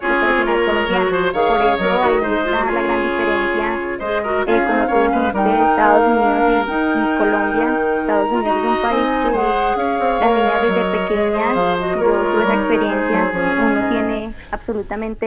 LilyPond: <<
  \new Staff \with { instrumentName = "flute" } { \time 4/4 \tempo 4 = 135 cis''2. f''4 | dis''2 cis''2~ | cis''4 dis''4 f''2 | g''4 f''2 g''4~ |
g''2~ g''16 ais''4.~ ais''16 | gis''4 fis''4 f''2 | dis''2 f''8 dis''8 cis''4~ | cis''4 c''4 cis''4 dis''4 | }
  \new Staff \with { instrumentName = "oboe" } { \time 4/4 gis'4 ais'4. c''8 cis''4~ | cis''4 c''4 gis'2~ | gis'4 c''8 ais'8 gis'4 cis''8 b'8 | ais'1~ |
ais'2. dis''4~ | dis''4 c''4 cis''2~ | cis''4. c''4. ais'4~ | ais'4 gis'2. | }
  \new Staff \with { instrumentName = "clarinet" } { \time 4/4 f'2 fis'4 gis'4 | ais'8 fis'8 dis'8 f'16 fis'16 f'2~ | f'4 gis'8 fis'8 f'8 dis'8 cis'4 | dis'2 d'4 dis'4~ |
dis'2~ dis'8. f'16 fis'4 | dis'4 gis'2 ais'4~ | ais'4 gis'4. fis'8 f'4 | dis'2 cis'2 | }
  \new Staff \with { instrumentName = "bassoon" } { \time 4/4 cis'8 c'8 ais8 gis8 fis8 f8 dis8 cis8 | fis8 dis8 gis4 cis2~ | cis4 gis4 cis'8 c'8 ais8 gis8 | g8 dis8 ais2 dis'4~ |
dis'4 dis2 dis'4 | c'4 gis4 cis'8 c'8 ais8 gis8 | fis4 gis4 f4 ais8 gis8 | g8 dis8 gis8 fis8 f8 cis8 gis,4 | }
>>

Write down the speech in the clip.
Profesional Colombiana. Por eso ahí está la gran diferencia, eh, como tú dijiste, de Estados Unidos y, y Colombia. Estados Unidos es un país que las niñas desde pequeñas, yo tuve esa experiencia, uno tiene absolutamente